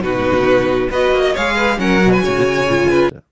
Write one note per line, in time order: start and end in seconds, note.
0.00 0.88 B2
0.00 0.90 D#4
0.00 0.90 F#4
0.00 0.90 B4
0.90 1.11 B3
0.90 1.36 F#4
0.90 1.21 B4
0.90 1.36 D#5
1.11 1.33 A#3
1.21 1.32 D#5
1.33 1.78 G#3
1.33 1.78 G#4
1.33 1.55 C#5
1.33 1.79 F5
1.55 1.77 B4
1.78 2.22 F#3
1.78 2.00 C#4
1.78 2.11 A#4
1.78 2.12 F#5
2.01 2.67 F#4
2.11 2.22 B4
2.11 3.10 G#5
2.22 3.10 C#3
2.22 2.89 C#5
2.68 3.10 F4
2.89 3.10 B4